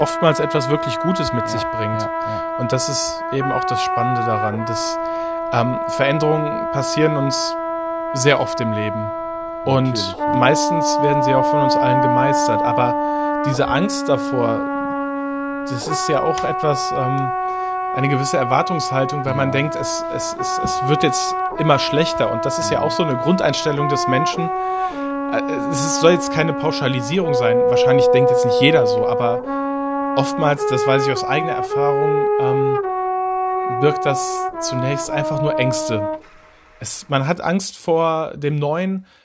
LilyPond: \new Staff \with { instrumentName = "trombone" } { \time 4/4 \tempo 4 = 53 e'2. fis'4 | e'1~ | e'4 d'2. | cis'2 fis'2~ |
fis'4 e'4 fis'4 e'4~ | e'4 f'8 fis'8 cis'2 | b2 cis'4 gis'8 fis'8 | gis'4 fis'4. e'8 dis'4 | }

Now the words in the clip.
oftmals etwas wirklich Gutes mit ja. sich bringt. Und das ist eben auch das Spannende daran, dass ähm, Veränderungen passieren uns sehr oft im Leben. Und meistens werden sie auch von uns allen gemeistert. Aber diese Angst davor, das ist ja auch etwas, ähm, eine gewisse Erwartungshaltung, weil man denkt, es, es, es, es wird jetzt immer schlechter. Und das ist mhm. ja auch so eine Grundeinstellung des Menschen. Äh, es soll jetzt keine Pauschalisierung sein. Wahrscheinlich denkt jetzt nicht jeder so, aber oftmals, das weiß ich aus eigener Erfahrung, ähm, birgt das zunächst einfach nur Ängste. Es, man hat Angst vor dem Neuen,